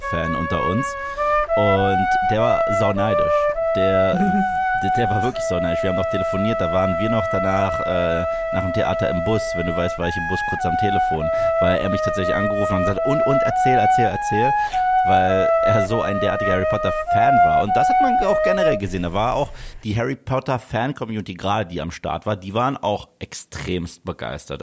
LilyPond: \new Staff \with { instrumentName = "flute" } { \time 4/4 \tempo 4 = 102 cis''2 d''8 e''8 fis''4 | e''4 d''4 e''4 fis''4~ | fis''4 e''2.~ | e''1~ |
e''4 gis''4 fis''4 e''4 | dis''2 e''4 fis''4 | gis''4 fis''4 e''4 dis''4~ | dis''4 f''4 fis''4 dis''4 | }